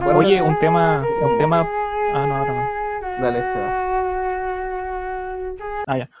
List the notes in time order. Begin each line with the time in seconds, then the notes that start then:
0.00 F4
0.27 F#4
0.49 G#4
1.01 A#4
1.50 G#4
3.01 F#4
5.59 G#4